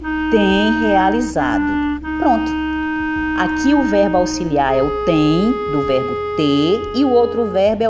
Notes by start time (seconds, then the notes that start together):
0.00 D#4
1.34 D4
2.00 D#4
4.64 G#4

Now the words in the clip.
tem realizado. Pronto. Aqui o verbo auxiliar é o tem, do verbo ter, e o outro verbo é